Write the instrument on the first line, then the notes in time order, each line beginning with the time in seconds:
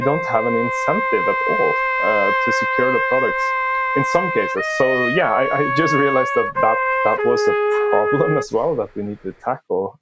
trumpet
0.00 C5
4.56 D#5
5.22 C#5
6.55 C5
7.18 G#4